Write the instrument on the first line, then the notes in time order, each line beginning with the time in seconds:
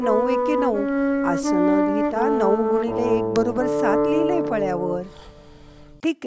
bassoon
0.00 B3
0.71 C#4
1.42 D4
2.13 A3
2.86 A2
3.56 D3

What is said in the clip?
नऊ एके नऊ असं न लिहिता नऊ गुणिले एक बरोबर सात लिहिलंय फळ्यावर. ठीक